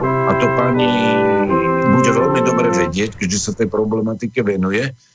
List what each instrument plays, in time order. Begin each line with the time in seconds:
0.00 tuba C3, trombone E4, horn G4, trumpet C5
0.74 tuba G3, trombone D4, trumpet B4
1.48 tuba E3, trombone C4, trumpet C5
1.83 tuba C3
2.18 tuba F3, trumpet A4
2.55 horn F4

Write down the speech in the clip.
a to pani bude veľmi dobre vedieť, keďže sa tej problematike venuje,